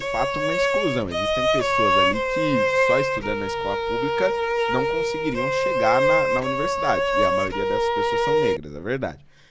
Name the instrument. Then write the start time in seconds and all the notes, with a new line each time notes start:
violin
0.00 C#5
1.11 D#5
1.60 C#5
2.13 C5
3.21 A#4
5.34 C5
6.42 C#5
7.50 A#4